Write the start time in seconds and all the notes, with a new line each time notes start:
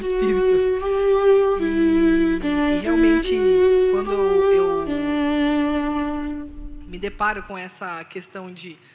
0.00 F#4
0.80 G4
1.59 E4
2.41 D4
2.85 E4
3.24 F#4
4.05 G4
4.86 D4